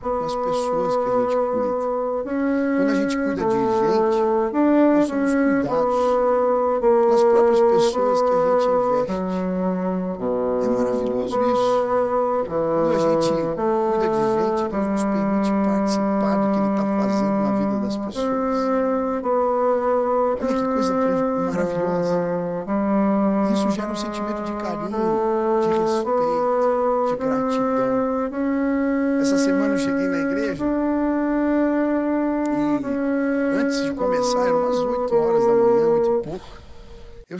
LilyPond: \new Staff \with { instrumentName = "bassoon" } { \time 4/4 \tempo 4 = 53 b2 cis'4 a4 | d'8 cis'8 b4 ais4 b4 | fis4 b,4 b4 e4 | a4 g2. |
c'4 b4 c'4 f4 | g4 gis4 a4 b4 | c'4 cis'2 d'4~ | d'4 cis'4 b4 ais4 | }